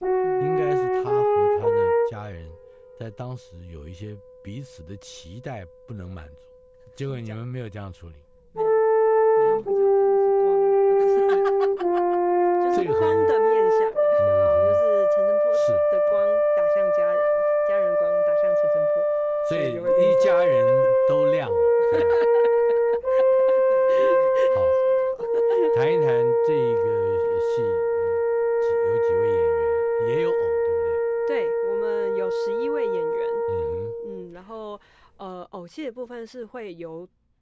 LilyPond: \new Staff \with { instrumentName = "horn" } { \time 4/4 \tempo 4 = 56 fis'4 gis'8 ais'8 b'2~ | b'1 | a'4 g'2 f'4 | a'4 d''2.~ |
d''2~ d''8 c''4. | ais'4. c''2 ais'8~ | ais'1~ | ais'1 | }